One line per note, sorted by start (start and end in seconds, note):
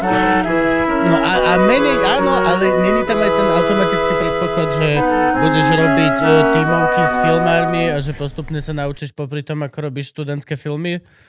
0.00 0.43 F#3
0.00 0.47 D#4
0.00 0.44 A4
0.00 0.43 F#5
0.43 0.87 E3
0.43 1.31 E4
0.43 0.87 G#4
0.43 1.30 E5
0.87 1.30 C#4
0.87 1.31 A#4
1.31 1.75 B3
1.31 1.74 F#4
1.31 2.16 B4
1.31 1.73 D#5
1.73 2.17 E3
1.73 2.18 G#4
1.73 2.60 C#5
2.16 2.60 F#3
2.16 3.05 F#4
2.16 2.60 A#4
2.60 3.05 B3
2.60 5.09 B4
2.60 3.04 D#5
3.05 4.90 E3
3.05 4.90 G#4
3.05 4.90 E5
4.92 5.32 B3
4.92 5.78 D#4
4.92 5.35 F#5
5.09 5.31 A4
5.32 5.75 C4
5.32 6.22 G#4
5.32 5.78 G#5
5.78 6.21 C#4
5.78 6.65 C#4
5.78 6.63 E5
6.21 6.65 A#3
6.21 7.96 F#4
6.63 7.08 B3
6.63 7.99 B3
6.63 7.93 D#5
7.09 7.95 B2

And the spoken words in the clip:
No a, a menej, áno, ale není tam aj ten automatický predpoklad, že budeš robiť e, tímovky s filmármi a že postupne sa naučíš popri tom, ako robíš študentské filmy